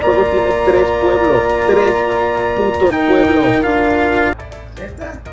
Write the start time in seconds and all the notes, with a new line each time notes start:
0.00 A#3 F4 D5 A#5
2.89 D#4 A#4 G5
3.61 D4 F4 F5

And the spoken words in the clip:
juego tiene 3 pueblos. 3 putos pueblos. ¿Neta?